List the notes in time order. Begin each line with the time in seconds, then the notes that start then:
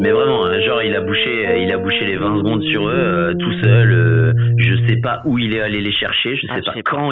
0.00 A3
1.42 A#3
2.15 D#3
2.91 F3
3.61 A#2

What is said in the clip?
Mais vraiment, hein, genre il a bouché, il a bouché les 20 secondes sur eux euh, tout seul. Euh, je sais pas où il est allé les chercher, je sais ah, pas quand